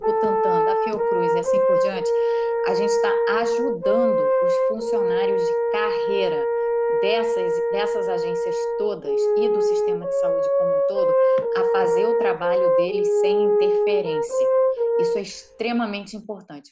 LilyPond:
\new Staff \with { instrumentName = "horn" } { \time 4/4 \tempo 4 = 126 a'2 ais'4 c''4 | ais'1 | c''2 ais'2~ | ais'1~ |
ais'2. gis'4~ | gis'4 cis''2 c''4 | ais'2 c''4 gis'4~ | gis'4. ais'8 c''4 ais'4 | }